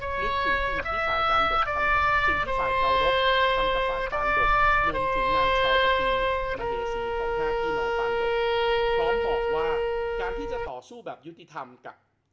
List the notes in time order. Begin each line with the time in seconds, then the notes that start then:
0.00 C#5
0.84 E5
1.66 D5
2.46 C5
4.11 D5
4.93 C5
6.59 A#4